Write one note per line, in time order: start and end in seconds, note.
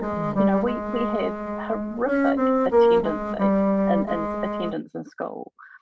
0.00 0.34 G#3
0.34 0.64 G3
0.64 1.99 G#3
2.05 2.35 C#4
2.35 2.69 C4
2.70 3.02 A#3
3.02 3.35 G#3
3.38 4.05 G3
4.05 4.73 G#3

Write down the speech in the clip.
Mm. You know, we we have horrific attendance in, in attendance in school.